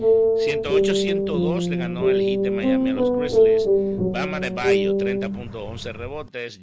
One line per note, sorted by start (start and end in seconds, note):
0.00 0.66 A3
0.69 1.32 G3
1.32 1.98 F3
2.00 2.62 G3
2.62 2.95 C4
2.96 3.29 B3
3.32 3.65 A3
3.65 3.98 G3
3.98 4.62 F#3
4.62 5.28 G3